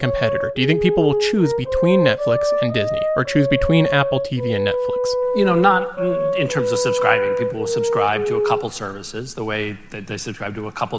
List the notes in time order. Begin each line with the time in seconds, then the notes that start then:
0.00 C#5
0.55 G#4
1.36 A#4
1.65 C5
2.17 D5
2.69 D#5
3.24 C#5
4.36 B4
5.94 C#5
6.47 B4
7.56 A#4
8.12 G#4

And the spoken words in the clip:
competitor? Do you think people will choose between Netflix and Disney, or choose between Apple TV and Netflix? You know, not in terms of subscribing. People will subscribe to a couple services the way that they subscribe to a couple